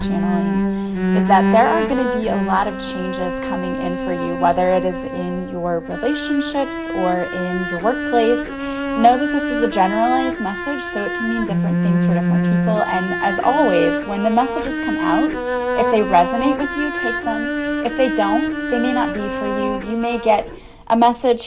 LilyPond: \new Staff \with { instrumentName = "cello" } { \time 4/4 \tempo 4 = 94 g4. fis8 g8 a8 b8 g8 | c'1~ | c'4~ c'16 d'4 e'4 f'8.~ | f'16 d'4 cis'4 d'4 e'8.~ |
e'16 f'4.~ f'16 f2 | f'4 d'4 ais4 dis'4 | b4 c'4 f'4 d'4 | dis'4 d'4 c'4 ais4 | }